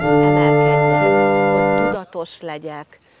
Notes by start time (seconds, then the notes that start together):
0.00 D3 D4 A4 F5
1.00 G3 B4